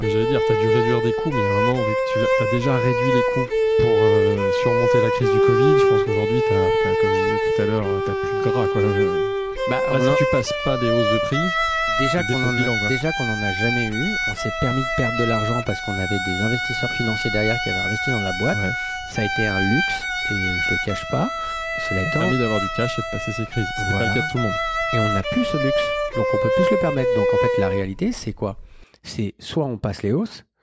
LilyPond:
\new Staff \with { instrumentName = "violin" } { \time 4/4 \tempo 4 = 69 a'4. b'8 c''4 b'4 | a'4 b'4 g'4 a'4~ | a'4 g'2 c''4 | d''4 e''4 fis''4 g''4 |
fis''8 e''4. fis''2~ | fis''2 g''4 fis''4 | e''2. fis''4 | e''4 d''4 c''4 b'4 | }